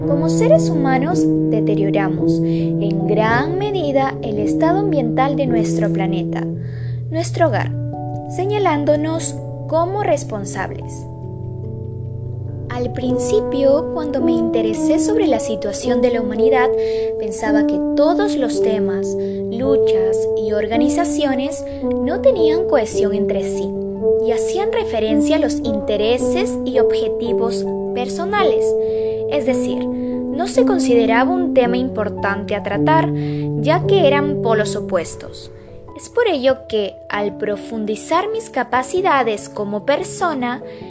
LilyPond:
\new Staff \with { instrumentName = "tuba" } { \time 4/4 \tempo 4 = 55 e4 dis4 e4 cis4 | dis4 e4 b,2~ | b,1 | b4 e'8 dis'8 cis'8 b8 a4 |
d'4 g4 a4 d'8 cis'8 | b8 a8 g4 a4 d'8 cis'8 | b8 a8 g4 a4 b4 | c'4 fis4 d4 g4 | }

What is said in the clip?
Como seres humanos deterioramos en gran medida el estado ambiental de nuestro planeta, nuestro hogar, señalándonos como responsables. Al principio, cuando me interesé sobre la situación de la humanidad, pensaba que todos los temas, luchas y organizaciones no tenían cohesión entre sí y hacían referencia a los intereses y objetivos personales, es decir, no se consideraba un tema importante a tratar, ya que eran polos opuestos. Es por ello que, al profundizar mis capacidades como persona,